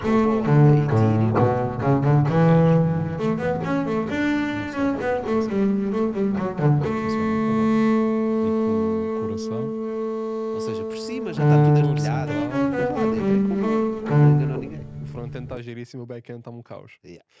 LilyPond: \new Staff \with { instrumentName = "double bass" } { \time 4/4 \tempo 4 = 132 a4 d4 a,4 b,4 | cis8 d8 e2 a8 b8 | cis'8 a8 d'4. cis'8 b8 a8 | g4 a8 g8 fis8 d8 a4~ |
a1~ | a1~ | a4 d2 d'8 cis'8 | b8 a8 g4 a4 d4 | }